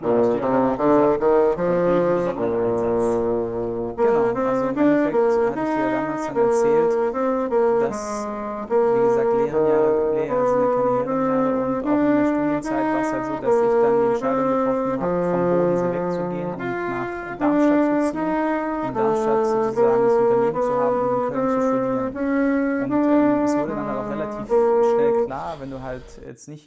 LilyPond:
\new Staff \with { instrumentName = "bassoon" } { \time 4/4 \tempo 4 = 76 ais,8 c8 d8 dis8 f4 ais,4~ | ais,4 ais8 c'8 d'8 ais8 dis'4 | ais4 c'8 ais8 gis4 ais4 | dis4 b4 c'4 d'4 |
dis'4 ais4 c'4 f4~ | f4 f'4 d'4 dis'4 | a4 ais4 b4 c'4 | cis'4 d'4 gis4 ais4 | }